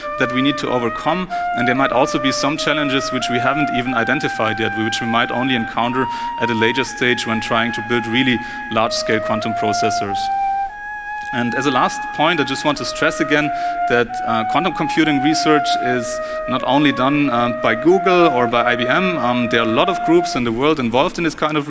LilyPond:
\new Staff \with { instrumentName = "flute" } { \time 4/4 \tempo 4 = 94 d''4 dis''4 f''8. dis''16 d''4 | dis''4 f''4 g''2~ | g''4 ais''4.~ ais''16 gis''4~ gis''16~ | gis''4.~ gis''16 dis''4 f''4 g''16~ |
g''8. gis''2.~ gis''16 | dis''4 f''4 fis''4 gis''8 fis''8 | f''4 dis''4 cis''4 dis''4 | f''4 dis''2 f''4 | }